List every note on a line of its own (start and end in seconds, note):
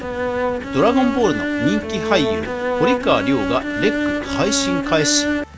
0.00 0.61 B3
0.63 1.21 C#4
1.21 1.82 D4
1.82 2.42 A3
2.45 3.01 B3
3.01 3.61 C#4
3.62 4.22 D4
4.25 4.84 C#4
4.84 5.44 D4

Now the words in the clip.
「ドラゴンボール」の人気俳優堀川亮がレック配信開始。